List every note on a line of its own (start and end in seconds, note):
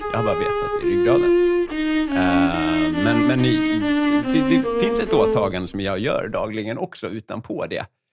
0.00 0.82 G#4
0.82 1.67 F4
1.70 2.07 D#4
2.07 2.49 C#4
2.53 2.93 D#4
2.93 3.35 D4
3.39 3.80 D#4
3.80 4.23 D4
4.23 4.63 C4
4.63 5.05 A#3
5.06 5.49 A3